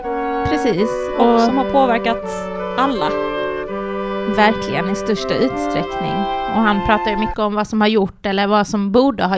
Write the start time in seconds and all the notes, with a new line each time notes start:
0.00 A#3 C#4 C#5 F#5
0.75 B3 F#4 B4 D5
1.12 A3
1.46 G3 G4
2.21 F#3 A4
2.58 B4
2.93 D3 G4 C5
3.32 F#4
3.66 G3 G4 B4
5.14 C4 C5 E5
5.49 D4 F5
5.86 E4 G5
6.60 F4 A5